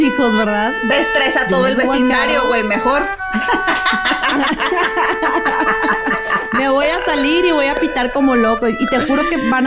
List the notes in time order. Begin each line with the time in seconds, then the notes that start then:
0.01 B4
0.45 A4
1.82 B4
2.71 A4
2.93 G4
3.17 F#4
4.56 A4
6.81 B4
8.19 D5
8.61 E5
9.08 D5
9.34 C5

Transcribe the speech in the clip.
hijos, ¿verdad? Ves tres a todo el vecindario, güey, mejor. Me voy a salir y voy a pitar como loco. Y te juro que van